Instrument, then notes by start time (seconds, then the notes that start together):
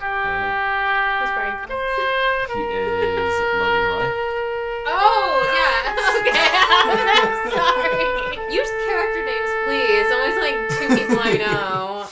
oboe
0.00 G4
1.69 C5
2.48 A#4
5.01 C5
5.84 G#4
6.66 A4
7.51 B4
8.36 A4